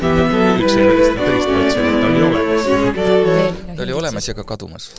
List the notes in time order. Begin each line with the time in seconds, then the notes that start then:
0.00 E3 B3 G4 E5
0.31 F#3 A4
0.58 G3 E4 B4
0.92 A3
1.16 B3 D4 F#4 D5
1.45 A3 C#4
1.74 G#3 B3 E4
2.06 E3
2.31 A3 C#5
2.64 G#3 C#4 F#4
2.79 G#4
2.94 F#3 F#4 A4 D5
3.23 E3 C#5